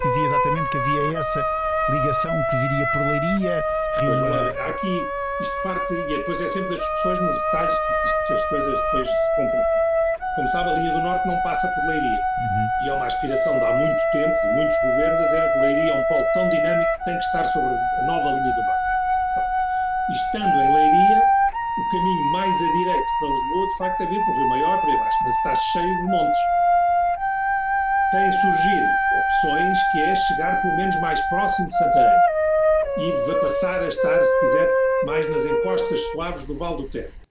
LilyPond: \new Staff \with { instrumentName = "flute" } { \time 4/4 \tempo 4 = 53 b'8 cis''8 dis''4 e''4 dis''4 | cis''2 dis''2 | e''4 fis''2~ fis''8. e''16~ | e''2. fis''4~ |
fis''2 g''4 ais''4~ | ais''4 a''2 f''4 | g''1 | f''8 dis''8 cis''4 c''4 ais'4 | }